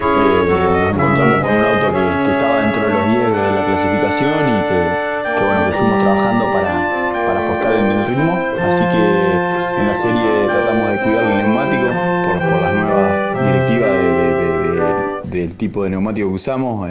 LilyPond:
<<
  \new Staff \with { instrumentName = "trumpet" } { \time 4/4 \tempo 4 = 126 cis''4. dis''8 e''4 dis''4 | e''2. fis''4~ | fis''2. g''4 | ais''2 a''4 g''4~ |
g''2 a''2~ | a''2 g''2~ | g''4 a''4 g''4 d''4 | e''2. d''4 | }
  \new Staff \with { instrumentName = "clarinet" } { \time 4/4 gis'4 a'4 gis'8 ais'8 c''4 | cis''2. d''4~ | d''1~ | d''1~ |
d''4 c''2.~ | c''4 d''2 c''4~ | c''2. b'4 | c''4 g'2. | }
  \new Staff \with { instrumentName = "saxophone" } { \time 4/4 e'4 fis'4 e'8 fis'8 gis'4~ | gis'2 a'2~ | a'2. d'4 | g'2 f'2~ |
f'4 e'4 f'2~ | f'2. e'8 d'8 | e'4 f'4 g'2~ | g'4 c'2 d'4 | }
  \new Staff \with { instrumentName = "double bass" } { \time 4/4 cis'4 fis4 cis4 gis4 | cis'2 a4 d'4~ | d'2. ais8 a8 | g2 d'8 c'8 ais8 a8 |
ais4 c'4 f2 | f'8 e'8 d'8 c'8 ais4 c'8 ais8 | a8 g8 f4 e8 f8 g4 | c4 c'2 b4 | }
>>